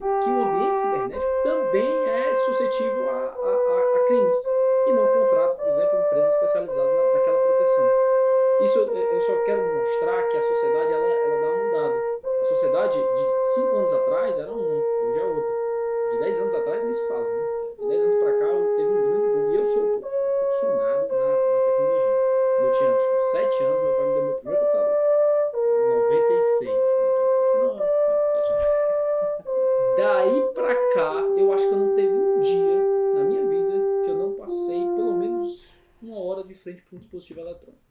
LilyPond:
\new Staff \with { instrumentName = "horn" } { \time 4/4 \tempo 4 = 54 g'4 c''2 b'4 | c''4 d''4 c''2 | ais'2. c''4~ | c''4 ais'2. |
gis'2 cis''4 c''4~ | c''2 d''4 ais'4 | c''4 d''4. c''4 b'8 | g'2. f'4 | }